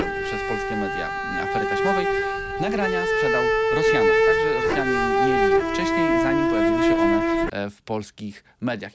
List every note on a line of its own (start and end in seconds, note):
0.00 2.80 G4
2.80 4.68 A4
4.72 5.59 G4
5.59 7.47 E4